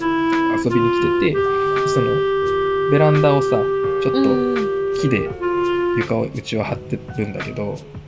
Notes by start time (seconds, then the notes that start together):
0.00 E4
0.68 F4
1.31 G4
5.39 F4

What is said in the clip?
遊びに来ててそのベランダをさちょっとうん。木で床をうちは張ってるんだけど